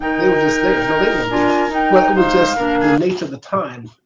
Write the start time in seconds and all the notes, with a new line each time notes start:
0.00 D#3 D#4 A#4 G5
0.84 D#4
1.29 D4 F4 G#5
1.69 D#4 G5
2.13 G#3 C5 F5
2.56 A#3 D4 A#4
2.80 G#4